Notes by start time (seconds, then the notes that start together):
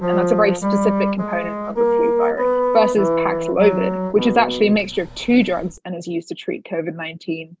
0.00 F3
0.60 G3
1.16 G#3
1.74 A#3
2.36 B3
2.95 E3
3.58 F#3
4.13 B2